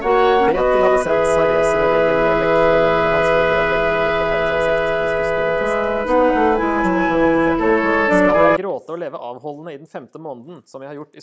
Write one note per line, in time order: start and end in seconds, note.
0.00 0.53 A#3
0.00 0.38 F#4
0.00 0.50 C#5
0.00 0.52 F#5
0.38 0.51 C#4
0.52 1.04 B3
0.52 1.03 F#4
0.52 7.58 B4
0.52 1.04 D#5
1.04 5.58 E3
1.04 6.04 G#4
1.04 6.07 E5
5.60 6.05 G#3
6.04 6.30 B3
6.04 6.55 D#4
6.04 6.55 F#5
6.34 6.59 A3
6.55 6.83 G#3
6.55 8.06 E4
6.55 7.56 G#5
6.83 7.08 F#3
7.08 7.58 E3
7.58 7.82 A3
7.58 8.33 A4
7.58 8.09 C#5
7.82 8.07 G#3
8.06 8.33 F#3
8.06 8.32 D4
8.06 8.57 D5
8.33 8.57 E3
8.33 8.57 E4
8.33 8.57 G#4